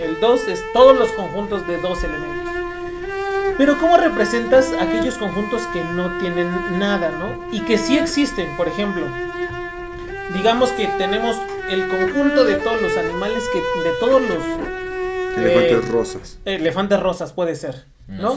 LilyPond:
\new Staff \with { instrumentName = "cello" } { \time 4/4 \tempo 4 = 119 a'2. f'4~ | f'2 g'4 f'4~ | f'4 e'4 f'2~ | f'2. e'4 |
f'1 | g'2. fis'4 | d'4 a'4 b'2 | a'8 e'8 fis'2. | }